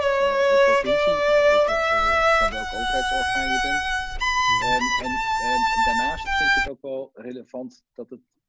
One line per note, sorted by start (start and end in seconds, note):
0.00 0.83 C#5
0.85 1.67 D5
1.67 2.51 E5
2.52 4.18 F#5
4.20 4.61 B5
4.61 4.80 A5
4.80 5.01 B5
5.03 6.25 A5
6.25 6.66 G5